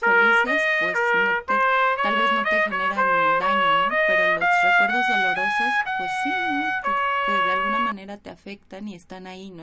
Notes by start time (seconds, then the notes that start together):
0.01 A#4
0.46 D#5
0.94 A#4
1.48 C5
1.96 C#5
2.44 D#5
2.71 C#5
2.96 C5
3.41 C#5
3.90 D#5
4.40 F5
4.88 F#5
5.35 G#5
5.85 F#5
6.83 C#5